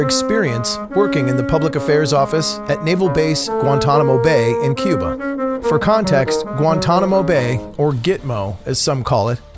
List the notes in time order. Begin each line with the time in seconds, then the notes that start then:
0.00 C4
0.44 G#3
0.89 C#4
1.73 C#3
2.16 G#3
3.02 C#3
3.45 A3
3.90 A#3
4.75 C4
5.18 C#4
5.37 C4
5.63 A#3
5.80 G#3
6.03 F#3
6.25 D#3
6.44 G#3
6.67 F#3
6.87 F3
7.10 C#3
7.31 G#2